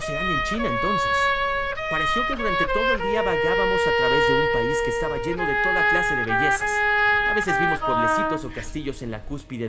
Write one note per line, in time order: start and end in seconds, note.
0.00 0.58 D#5
0.58 1.75 C#5
1.75 2.35 D#5
2.38 2.67 C#5
2.67 2.97 C5
2.98 5.37 A#4
5.37 6.27 G#4
6.28 6.58 G4
6.60 7.46 G#4
7.46 7.76 G4
7.81 8.41 D#4